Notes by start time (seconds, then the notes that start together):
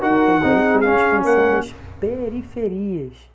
0.00 D#4 F#4 A#4 F#5
0.43 C4 D#4 G#4
0.81 C#4 F5
1.23 A#3 A#4 F#5